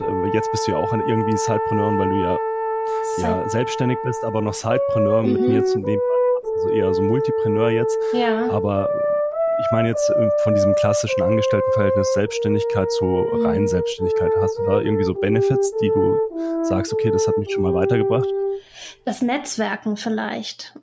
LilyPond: \new Staff \with { instrumentName = "horn" } { \time 4/4 \tempo 4 = 103 a'1~ | a'1 | cis''4 fis'4 b'4 a'4~ | a'2. d''4 |
e''4 d''2 c''4~ | c''4 ais'2. | a'4 ais'8 a'8 g'4 a'4 | e'4 a'4 g'2 | }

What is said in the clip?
Äh, jetzt bist du ja auch irgendwie Sidepreneurin, weil du ja, ja selbstständig bist, aber noch Sidepreneur mhm. mit mir zum nebenbei also eher so Multipreneur jetzt. Ja. Aber ich meine jetzt äh, von diesem klassischen Angestelltenverhältnis Selbstständigkeit zu mhm. rein Selbstständigkeit. Hast du da irgendwie so Benefits, die du sagst, okay, das hat mich schon mal weitergebracht? Das Netzwerken vielleicht.